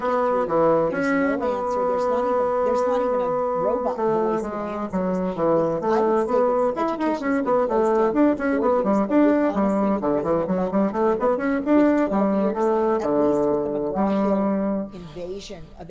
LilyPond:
\new Staff \with { instrumentName = "bassoon" } { \time 4/4 \tempo 4 = 129 b4 e4 cis'4 b4~ | b1~ | b8 a4 gis4 fis4 e8~ | e8 a4 b4 e'8 dis'8 cis'8 |
b8 a4 d'8 cis'8 b8 g8 d'8~ | d'8 g4 d8 e8 fis8 g8 a8 | b8 cis'8 d'4 g4 a4 | d2 g2 | }